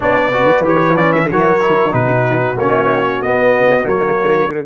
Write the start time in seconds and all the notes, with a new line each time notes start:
0.00 B3 D4 C#5 D5
0.32 F#4 B4
0.63 E3 G4 C#5
0.96 C#4 D5
1.12 E5
1.30 F#3 F#4 A#4 C#5
1.60 E4
1.91 B2 D#4 F#4 B4
2.56 A#3 C#4 C#5
3.22 B3 D#5
3.85 F#3 A#3 C#5